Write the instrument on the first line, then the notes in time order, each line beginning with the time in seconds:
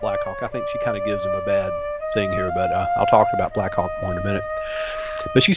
flute
0.00 D5
0.24 C#5
0.51 D5
1.99 D#5
2.48 F5
3.50 D#5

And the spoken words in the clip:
Black Hawk. I think she kind of gives him a bad thing here, but uh, I'll talk about Black Hawk more in a minute. But she